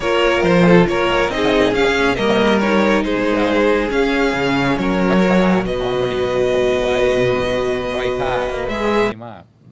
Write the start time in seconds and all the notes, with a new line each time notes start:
0.00 A#3 F4 A#4 C#5
0.42 F3 C5
0.65 A4
0.87 A#3 A#4 C#5
1.28 C4 D#4 D#5
1.35 G#4
1.71 C#4 F5
2.15 G3 A#3 A#4 D#5
2.59 D#4 C#5
3.03 G#3 G#4 C5
3.89 C#4 F5
4.33 C#3
4.77 F#3 A#4 C#5
5.22 F#4
5.65 B2 B4 D#5
8.29 B3
8.49 A#3
8.67 G#3 G#4 E5